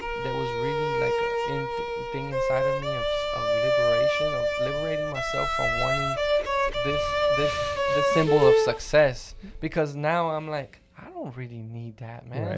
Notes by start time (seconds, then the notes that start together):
0.00 A#4
2.30 C5
2.82 D5
5.13 E5
6.16 D5
6.45 C#5
6.73 D5
7.75 C#5
8.25 A4